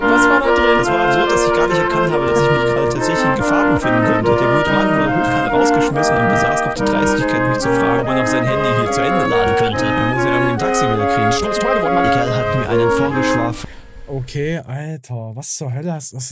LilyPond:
<<
  \new Staff \with { instrumentName = "flute" } { \time 4/4 \tempo 4 = 142 ais'4 d''4 f''4 d''4 | c''4 d''2 c''4 | ais'4 dis''4 d''4 dis''4 | f''2 dis''2 |
ais'4 c''4 cis''4 dis''4~ | dis''4 f''4 fis''4 gis''4~ | gis''4 fis''4 f''4 dis''4 | f''4 dis''4 cis''4 c''4 | }
  \new Staff \with { instrumentName = "oboe" } { \time 4/4 f'4 ais'4 c''4. ais'8 | a'8 c''8 ais'2 a'4 | f'4 g'8 a'8 ais'2 | c''4 ais'8 f'8 g'2 |
ais'4 gis'4 g'4 gis'4 | c''4 cis''2 dis''4 | cis''4 dis''4 cis''4 c''4 | cis''4 c''4 ais'4 gis'4 | }
  \new Staff \with { instrumentName = "clarinet" } { \time 4/4 d'4 f'2.~ | f'2.~ f'8 c'8 | d'4 dis'4 f'4 dis'4~ | dis'4 d'4 ais2 |
dis'2 cis'4 c'8 dis'8 | gis'2 ais'4 dis'4 | f'4 gis'2.~ | gis'2 f'8 cis'8 dis'4 | }
  \new Staff \with { instrumentName = "bassoon" } { \time 4/4 ais,4 ais4 a4 ais4 | f8 a8 ais2 dis'4 | d'4 c'4 ais8 gis8 g4 | gis4 ais4 dis2 |
g4 gis4 ais4 c'4 | gis4 cis'8 c'8 ais4 c'4 | cis'4 c'4 cis'4 gis4 | cis'4 gis4 ais4 c'4 | }
>>